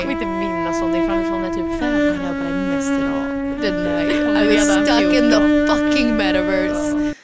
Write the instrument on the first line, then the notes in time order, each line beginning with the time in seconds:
cello
0.01 E4
1.79 D4
2.15 C#4
3.57 D4